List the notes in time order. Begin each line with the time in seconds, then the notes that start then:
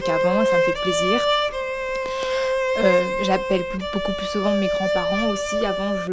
0.00 C5
0.75 D5
1.51 C5
3.80 D5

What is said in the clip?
qu'avant et ça me fait plaisir. Euh, j'appelle beaucoup plus souvent mes grands-parents aussi. Avant, je